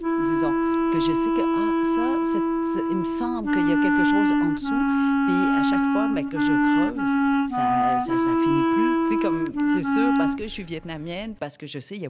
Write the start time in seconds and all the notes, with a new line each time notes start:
0.00 E4
3.43 D4
4.60 C#4
6.33 D4
6.94 C#4
7.48 B3
8.05 E4
9.53 D4
9.80 C#4